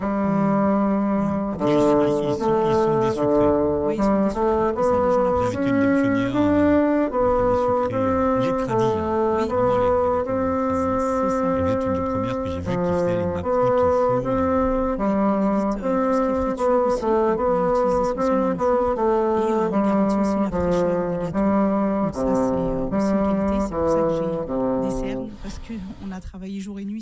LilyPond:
\new Staff \with { instrumentName = "bassoon" } { \time 4/4 \tempo 4 = 76 g2 d4 a4 | d4 g8 a8 b4 cis'4 | d'4 b4 c'4 a4 | b4 c'2. |
f4 b4 c'4 g4 | c'4 b8 a8 b4 c'8 b8 | a4 g4 f4 g4 | c4 g4 e4 c4 | }